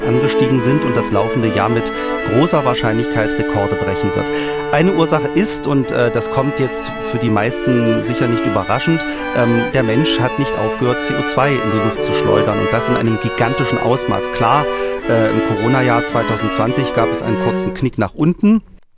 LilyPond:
<<
  \new Staff \with { instrumentName = "violin" } { \time 4/4 \tempo 4 = 108 a'4 b'4 cis''8 d''8 e''4~ | e''4 fis''2.~ | fis''2~ fis''8 e''4.~ | e''4. d''4 e''4 fis''8~ |
fis''8 g''4 a''2 fis''8~ | fis''8 e''4 d''4 e''4 fis''8~ | fis''4 d''2 e''4 | fis''4 e''4 d''4 cis''4 | }
  \new Staff \with { instrumentName = "violin" } { \time 4/4 e'2. a'4~ | a'1~ | a'1~ | a'1~ |
a'8 b'4 a'4 cis''4 d''8~ | d''8 cis''4 a'4 cis''8 b'8 cis''8~ | cis''4 b'2 a'4~ | a'4 b'8 cis''8 fis'8 gis'8 ais'4 | }
  \new Staff \with { instrumentName = "viola" } { \time 4/4 cis'4 b4 a8 b8 cis'8 d'8 | e'8 cis'8 d'2.~ | d'2~ d'8 cis'4.~ | cis'4. f'4 e'4 d'8~ |
d'4. e'4 a'4.~ | a'4 g'8 fis'4 a'8 g'8 fis'8~ | fis'2 g'4 e'4 | d'4. cis'8 d'8 e'8 fis'4 | }
  \new Staff \with { instrumentName = "cello" } { \time 4/4 a4 gis4 a4. b8 | cis'8 a8 d'2 d4~ | d2~ d8 a4.~ | a4. d'4 cis'4 d'8~ |
d'8 b4 cis'4 a4 d'8~ | d'8 a4 d4 a4 ais8~ | ais4 b2 cis'4 | d'4 gis8 ais8 b4 fis4 | }
>>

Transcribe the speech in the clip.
angestiegen sind und das laufende Jahr mit großer Wahrscheinlichkeit Rekorde brechen wird? Eine Ursache ist, und äh, das kommt jetzt für die meisten sicher nicht überraschend, ähm, der Mensch hat nicht aufgehört, CO2 in die Luft zu schleudern und das in einem gigantischen Ausmaß. Klar, äh, im Corona-Jahr 2020 gab es einen kurzen Knick nach unten.